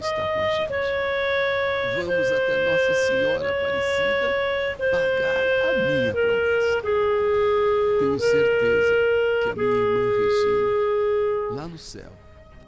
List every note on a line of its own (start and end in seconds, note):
0.00 0.68 D#5
0.69 2.05 C#5
2.06 3.39 C5
3.39 4.76 C#5
4.79 6.13 C5
6.13 6.82 A#4
6.83 8.18 G#4
8.18 9.55 A#4
9.55 11.60 G#4